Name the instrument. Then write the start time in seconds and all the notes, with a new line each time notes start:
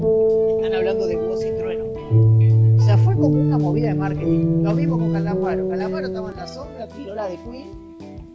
tuba
0.00 A3
2.10 A2
3.15 D3
4.22 E3
5.27 F#3